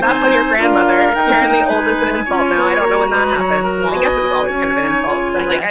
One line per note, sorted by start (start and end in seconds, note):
0.00 0.57 C4
0.00 0.55 D#4
0.00 0.56 C5
0.00 0.57 G#5
0.55 1.14 D4
0.55 1.12 F4
0.55 1.67 A#4
0.55 1.14 F5
1.14 1.70 D#4
1.14 2.26 D#4
1.14 1.69 G5
1.67 2.26 G#3
1.67 2.23 B4
1.67 2.81 G#5
2.25 2.54 C#4
2.25 2.82 F4
2.25 3.09 C#5
2.54 2.78 B3
2.78 3.06 A#3
2.78 4.79 F#4
2.78 3.92 A#5
3.10 3.36 G#3
3.10 3.38 B4
3.36 3.92 F#3
3.36 3.63 C#5
3.63 3.91 A#4
3.92 4.48 B3
3.92 4.46 D#5
3.92 5.60 G#5
4.46 5.03 C#4
4.46 5.31 C#5
4.79 5.07 D#4
5.03 5.59 C#3
5.03 5.61 F4
5.34 5.61 B4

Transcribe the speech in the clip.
That's funny. on your grandmother. Apparently, old is an insult now. I don't know when that happened. Womp. I guess it was always kind of an insult, but I like guess.